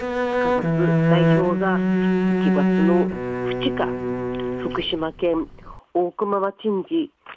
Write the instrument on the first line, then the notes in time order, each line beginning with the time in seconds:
cello
0.00 B3
0.62 E3
1.44 F#3
3.12 B2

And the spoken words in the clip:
高松代表が 1月の 2日、福島県大熊町に